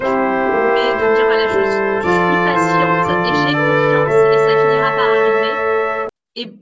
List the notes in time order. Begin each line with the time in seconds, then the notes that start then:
0.00 C4 E4 G4 C5
0.53 A#3
0.98 A3 A4
1.52 G3
2.03 F3 F4 D5
2.53 E3 C5
3.04 F3 D5
3.29 D3
3.53 A4 B4
4.06 A3 C#5 E5